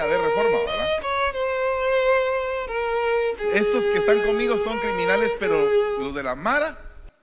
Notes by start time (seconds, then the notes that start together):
0.00 A#4
0.66 D#5
1.02 C#5
1.33 C5
2.67 A#4
3.38 G#4
4.69 A#4
5.41 G#4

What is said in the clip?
haber reforma, ¿verdad? Estos que están conmigo son criminales, pero los de la Mara